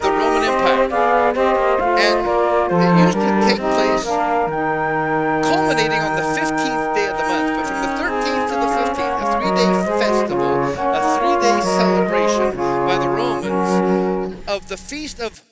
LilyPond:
<<
  \new Staff \with { instrumentName = "flute" } { \time 4/4 \tempo 4 = 134 dis''2 f''4 dis''4 | f''8 dis''8 d''4 c''4 ais'4 | dis''4 f''4 g''2~ | g''1~ |
g''2 gis''4 f''4 | fis''8 f''8 dis''2 cis''4 | fis''4 f''4 dis''2 | cis''2 ais'2 | }
  \new Staff \with { instrumentName = "saxophone" } { \time 4/4 ais'4 c''4 d''4 c''4~ | c''4 ais'4 a'4 ais'8 a'8 | g'4 ais'2.~ | ais'1~ |
ais'2 gis'2 | cis''2 c''4 gis'4 | cis''2~ cis''8. ais'16 c''4 | gis'2 fis'2 | }
  \new Staff \with { instrumentName = "saxophone" } { \time 4/4 g'2 gis'4 g'4 | f'2~ f'8 dis'8 d'4 | dis'4 d'4 dis'2~ | dis'1~ |
dis'2. cis'4~ | cis'4 ais'4 gis'8 fis'8 f'4 | cis'8 dis'8 f'4 ais'4 gis'8 fis'8 | f'2 cis'2 | }
  \new Staff \with { instrumentName = "cello" } { \time 4/4 dis'4 c'4 b4 c'8 ais8 | a4 ais4 f4 g4 | c'4 ais4 dis2~ | dis1 |
dis'4 cis'4 c'4 cis'8 c'8 | ais8 gis8 fis4 gis4 cis4 | ais4. gis8 fis4 gis4 | cis2 fis2 | }
>>